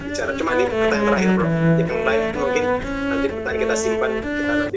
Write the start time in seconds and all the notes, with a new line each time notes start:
0.00 D4
0.25 C#4
0.47 B3
0.70 A3
0.93 G#3
1.16 F#3
1.40 E3
1.89 A3
2.34 B3
2.83 C#4
3.29 A3
4.22 D4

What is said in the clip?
bicara. Cuma ini pertanyaan terakhir Prof. Yang lain mungkin nanti pertanyaan kita simpan, kita nanti